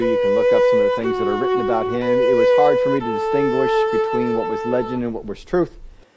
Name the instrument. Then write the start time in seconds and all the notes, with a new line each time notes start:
violin
0.00 B4
1.03 F#4
2.00 B4
3.00 A4